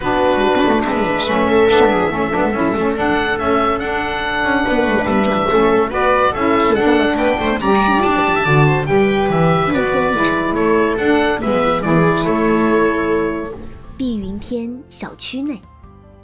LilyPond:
<<
  \new Staff \with { instrumentName = "oboe" } { \time 4/4 \tempo 4 = 142 b'2 e''2~ | e''2. fis''4 | e''4 fis''2. | e''2 d''4 e''4 |
fis''4 g''4 ais''4 a''4~ | a''4 g''4 e''4 d''4~ | d''4 cis''4 fis''4 e''4 | d''4 cis''2. | }
  \new Staff \with { instrumentName = "viola" } { \time 4/4 fis'2 b'4. a'8~ | a'8 gis'8 a'2.~ | a'2. b'4~ | b'4 a'4 b'4 a'4~ |
a'4 b'8 c''8 d''4.~ d''16 e''16 | d''8 c''8 b'2.~ | b'4 a'2 b'4 | gis'4 a'2. | }
  \new Staff \with { instrumentName = "saxophone" } { \time 4/4 d'2. cis'4 | d'4 cis'8 d'8 e'8 cis'8 d'4 | a4 d'2.~ | d'4 cis'4 fis'4 e'4 |
d'2 g'2 | fis'4 g'2 fis'4 | e'2 d'4 b4 | e'1 | }
  \new Staff \with { instrumentName = "double bass" } { \time 4/4 b4. a8 gis4 a4 | b4 a8 b8 cis'8 a8 d'4 | cis'4 d'4. cis'8 b8 a8 | g4 a4 b4 cis'4 |
d'4 b8 a8 g4 d'4 | d4 g4 e4 b4 | gis4 a4 d'4 gis4 | e4 a2. | }
>>